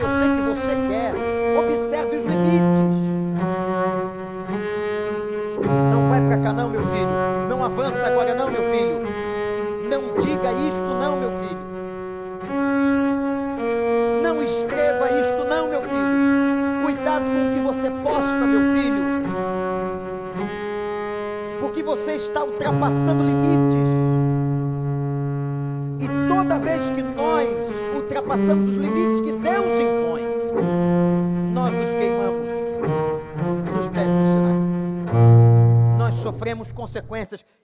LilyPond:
\new Staff \with { instrumentName = "double bass" } { \time 4/4 \tempo 4 = 53 cis'8 c'8 ais4 f4 fis4 | gis4 cis4 fis4 b8 ais8 | gis4 fis2 cis'4 | ais4 b4 cis'4 c'4 |
cis'4 fis4 gis2 | cis2. cis'8 c'8 | ais8 gis8 g8 a8 ais4 f4 | ais4 dis8 f16 fis16 f4 ais,4 | }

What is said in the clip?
eu sei que você quer, observe os limites. Não vai para cá, não, meu filho. Não avança agora, não, meu filho. Não diga isto, não, meu filho. Não escreva isto, não, meu filho. Cuidado com o que você posta, meu filho. Porque você está ultrapassando limites. E toda vez que nós ultrapassamos os limites que Deus impõe, nós nos queimamos nos pés do Sinai. Nós sofremos consequências